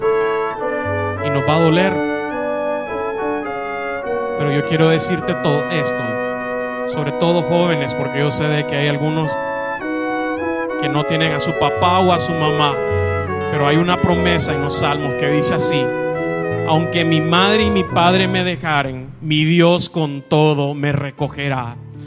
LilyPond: <<
  \new Staff \with { instrumentName = "trumpet" } { \time 4/4 \tempo 4 = 104 cis''4 d''4 e''4 fis''4 | gis''2 f''4 fis''4~ | fis''4 dis''2. | fis''1 |
a''4 fis''4 gis''8 fis''8 e''4~ | e''4 dis''4 e''4 cis''8 dis''8 | e''4 fis''8 e''8 dis''8 cis''8 b'4 | e''8 dis''16 e''16 dis''4 cis''4 b'4 | }
  \new Staff \with { instrumentName = "horn" } { \time 4/4 a'4. gis'8 a'2 | d''4 a'4 cis''2~ | cis''4 b'2.~ | b'1 |
cis''4 b'2 cis''4~ | cis''4 b'2 a'4 | gis'4 fis'2. | gis'4 fis'4. e'8 dis'4 | }
  \new Staff \with { instrumentName = "trombone" } { \time 4/4 e'4 d'4 e'4 d'4~ | d'4 e'8 fis'8 gis'4 fis'4~ | fis'1 | dis'1 |
e'4 fis'4 e'8 fis'8 gis'4 | fis'2 gis'4 fis'4 | e'8 dis'8 cis'4 b2~ | b2 ais4 fis4 | }
  \new Staff \with { instrumentName = "tuba" } { \time 4/4 a4 b4 cis'4 d'4 | b4 cis'8 d'8 cis'4 ais4~ | ais4 b2.~ | b1 |
cis'4 dis'4 e'8 dis'8 cis'8 b8 | a8 fis8 b8 a8 gis4 fis4 | cis'8 b8 ais4 b4 dis4 | e4 fis8 e8 fis8 e,8 b,4 | }
>>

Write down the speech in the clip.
y nos va a doler. Pero yo quiero decirte todo esto, sobre todo jóvenes, porque yo sé de que hay algunos que no tienen a su papá o a su mamá, pero hay una promesa en los salmos que dice así, aunque mi madre y mi padre me dejaren, mi Dios con todo me recogerá.